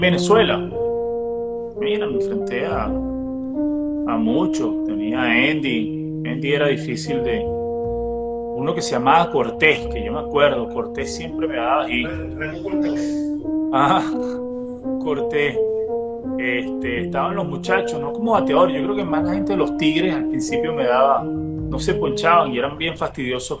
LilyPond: \new Staff \with { instrumentName = "tuba" } { \time 4/4 \tempo 4 = 85 f4 ais4. gis8 g4 | c'4 d'4 dis'2 | dis2 ais2~ | ais1 |
dis'2 d'4 dis'4 | b4 c'8 ais8 a8 ais8 c'4 | f4 ais4 c'4 d'4 | dis'4 ais4 dis4 gis4 | }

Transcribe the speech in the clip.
Venezuela, mira, me enfrenté a, a muchos. Tenía a Andy, Andy era difícil de... Uno que se llamaba Cortés, que yo me acuerdo, Cortés siempre me daba ahí. Cortés. Ah, Cortés. Este, estaban los muchachos, no como bateador, yo creo que más la gente de los Tigres al principio me daba, no se ponchaban y eran bien fastidiosos